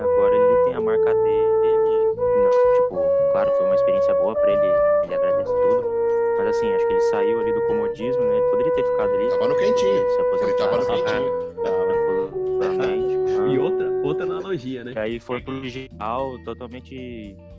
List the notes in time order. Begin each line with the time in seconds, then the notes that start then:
0.00 B4
0.74 A4
2.17 B4
2.93 C#5
4.34 D5
5.08 C#5
5.45 B4
5.81 A#4
7.98 B4
11.57 A#4
12.31 F#4